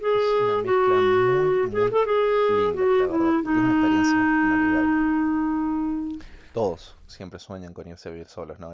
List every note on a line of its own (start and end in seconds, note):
0.00 0.64 G#4
0.64 1.67 F#4
1.72 1.89 G#4
1.91 2.05 A4
2.05 2.73 G#4
2.73 3.08 F#4
3.08 3.43 E4
3.43 6.18 D#4